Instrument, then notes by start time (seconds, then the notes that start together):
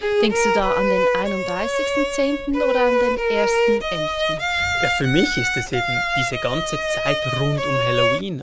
violin
0.01 G#4
0.30 A#4
0.62 B4
1.24 C#5
2.53 B4
3.16 A#4
3.80 D#5
4.39 F5
5.03 F#5
5.72 F5
6.32 D#5
7.57 C#5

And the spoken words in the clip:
Denkst du da an den 31.10. oder an den 1.11.? Ja, für mich ist es eben diese ganze Zeit rund um Halloween.